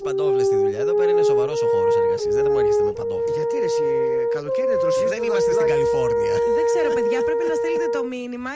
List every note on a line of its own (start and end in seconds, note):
0.00 0.73 G4
0.73 1.47 G#4
1.47 2.18 A#4
2.18 2.92 G#4
2.95 4.43 A#4
4.45 5.16 C5
5.16 8.12 A#4